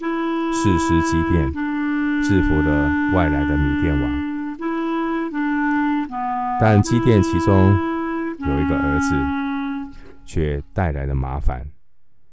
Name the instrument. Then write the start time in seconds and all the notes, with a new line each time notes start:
clarinet
0.00 E4
1.52 D4
4.58 E4
5.30 D4
6.08 B3
6.84 E4
8.38 C#4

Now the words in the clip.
士师基甸，制服了外来的米甸王。但基甸其中有一个儿子，却带来了麻烦。